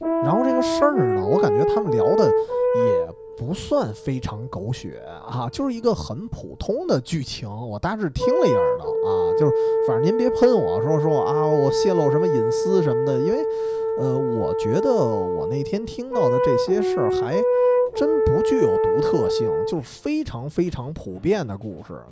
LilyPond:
\new Staff \with { instrumentName = "horn" } { \time 4/4 \tempo 4 = 97 e'4. fis'8 gis'4 a'4 | b'4 a'2.~ | a'1~ | a'4~ a'16 b'4 a'4.~ a'16~ |
a'1~ | a'1~ | a'2 b'4 fis'4 | b'4 a'2. | }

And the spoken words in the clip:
然后这个事儿呢，我感觉他们聊的也不算非常狗血啊，就是一个很普通的剧情。我大致听了一耳朵啊，就是反正您别喷我说说啊，我泄露什么隐私什么的，因为。呃，我觉得我那天听到的这些事儿还真不具有独特性，就是非常非常普遍的故事。